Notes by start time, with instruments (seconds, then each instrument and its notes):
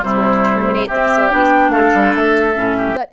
0.00 bassoon C3, clarinet G3, oboe E4, flute C5
0.86 clarinet C4, bassoon C4, oboe G4, flute E5
1.28 bassoon B3, clarinet D4, flute G5
1.69 bassoon A3, oboe A4, flute F5
1.94 bassoon G3
2.15 bassoon A3, flute E5
2.54 bassoon A2, clarinet C#4
2.77 oboe G4